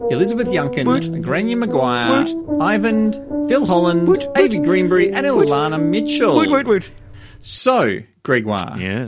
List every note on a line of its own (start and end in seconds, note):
0.00 0.41 A#3
0.42 0.83 B3
0.83 1.24 E3
1.24 1.65 F#3
1.66 2.03 B3
2.03 2.44 E4
2.47 2.86 D4
2.86 3.27 C#4
3.30 3.70 D4
3.70 4.11 E4
4.13 4.52 C#4
4.52 4.93 D4
4.95 5.34 G3
5.34 5.74 A3
5.74 6.56 D4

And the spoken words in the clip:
Elizabeth Youngkin, Woot. Grania Maguire, Woot. Ivan, Phil Holland, Woot. Avi Greenberry, and Ilana Mitchell. Woot, woot, woot. So, Gregoire, Yes.